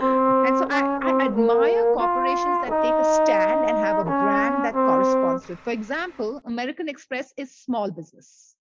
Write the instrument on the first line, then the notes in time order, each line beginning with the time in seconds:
trombone
0.00 C4
0.68 C#4
1.01 C4
1.32 A#3
1.98 F4
2.69 D#4
4.07 C#4
4.72 C4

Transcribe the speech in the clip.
and so I, I admire corporations that take a stand and have a brand that corresponds to it. For example, American Express is small business.